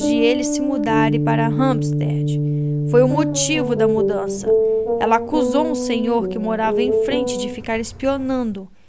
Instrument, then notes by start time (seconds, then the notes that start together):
tuba
0.00 D4
0.87 D3
3.10 D4
3.31 C#4
3.54 B3
3.76 A3
3.96 G3
4.44 A3
4.86 A#3
5.33 B3
6.19 F#3
6.65 G#3
6.86 A3
7.10 B3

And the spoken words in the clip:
de eles se mudarem para Hampstead. Foi o motivo da mudança. Ela acusou um senhor que morava em frente de ficar espionando.